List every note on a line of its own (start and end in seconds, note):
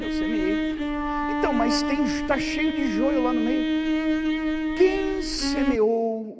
0.00 0.77 D#4
0.78 2.31 D4
2.31 5.38 D#4
5.40 5.76 C#4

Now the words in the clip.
eu semeei. Então, mas está cheio de joio lá no meio. Quem semeou